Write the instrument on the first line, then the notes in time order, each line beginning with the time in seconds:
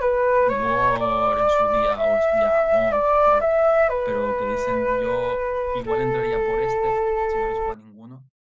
flute
0.00 B4
0.49 C#5
0.99 D5
1.97 E5
2.92 D5
3.40 E5
3.89 B4
5.85 A4